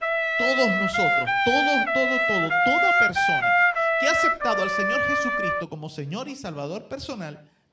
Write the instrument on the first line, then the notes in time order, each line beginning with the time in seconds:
trumpet
0.01 E5
0.93 F5
1.26 G5
1.86 E5
2.49 F5
3.14 G5
3.41 F5
3.74 E5
4.40 D5